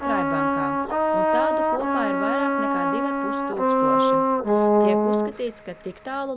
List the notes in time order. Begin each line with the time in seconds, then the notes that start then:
0.00 C#4
0.90 D#4
1.79 C#4
3.56 C4
4.44 G#3